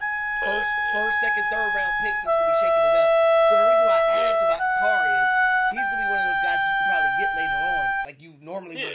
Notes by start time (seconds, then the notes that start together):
0.00 G#5
2.25 E5
4.57 F#5
5.75 G5